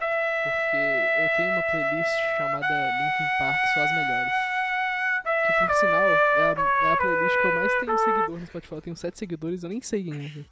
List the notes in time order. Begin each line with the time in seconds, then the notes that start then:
0.00 E5
2.61 F#5
5.24 E5
5.68 D5
6.56 C#5
6.99 B4
7.87 A4